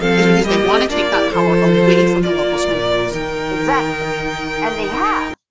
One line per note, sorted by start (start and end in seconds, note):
0.00 0.43 F3
0.00 0.45 C4
0.00 0.45 A4
0.00 0.43 F5
0.43 0.65 G3
0.43 0.67 A#3
0.43 0.90 G4
0.43 0.88 D#5
0.66 0.86 A3
0.66 0.88 C4
0.86 1.31 A#3
0.86 1.10 D4
0.86 1.10 F4
0.86 1.31 D5
1.10 1.34 E4
1.10 1.30 G4
1.30 2.24 F3
1.30 3.12 F4
1.30 2.20 A4
1.30 2.21 C5
2.22 2.68 A#3
2.22 5.34 A#4
2.22 3.12 D5
2.68 3.11 A#2
3.11 4.90 D#3
3.11 5.34 D#4
3.11 5.34 G5
4.90 5.34 D#4